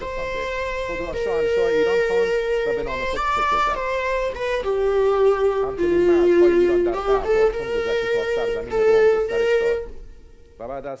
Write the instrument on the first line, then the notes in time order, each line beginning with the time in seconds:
viola
0.00 C5
1.13 A#4
2.87 C5
3.16 D5
3.75 C5
4.35 B4
4.63 G4
5.77 F4
6.93 G4
7.24 A4
7.53 A#4
8.70 A4
9.28 A#4